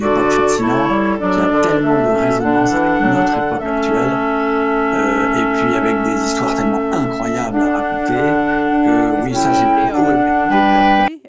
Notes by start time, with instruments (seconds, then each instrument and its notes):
0.00 bassoon D3, clarinet F#4, oboe A4, flute D5
0.57 bassoon A3, clarinet E4, flute C#5
0.88 bassoon G3
1.18 bassoon F#3, clarinet D4, flute D5
1.51 bassoon D3
1.82 bassoon A3, flute E5
2.10 clarinet C#4
2.39 bassoon D3, clarinet D4, flute F#5
2.69 bassoon E3
3.01 bassoon F#3
3.29 bassoon D3
3.59 bassoon A3, clarinet C#4, flute E5
7.51 bassoon D4, clarinet D4, flute F#5
8.11 bassoon D3
8.70 bassoon D4
9.29 bassoon C#4, clarinet E4, flute G5
9.91 bassoon D4, clarinet D4, flute F#5
10.48 bassoon G3, oboe B4, flute G5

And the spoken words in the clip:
époque fascinante, qui a tellement de résonance avec notre époque actuelle, euh, et puis avec des histoires tellement incroyables à raconter que oui, que ça j'ai beaucoup euh, aimé. Développer